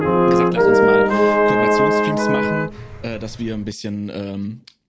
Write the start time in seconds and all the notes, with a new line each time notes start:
0.00 F3 C4 F4 G#4
0.53 G3 A#3 D#4 A#4
1.09 G#3 C5
2.17 B4